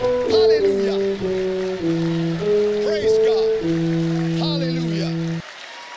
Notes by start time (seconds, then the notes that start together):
0.00 B3
0.30 A3
0.58 G3
1.20 F#3
1.79 E3
2.39 G#3
3.01 A3
3.60 E3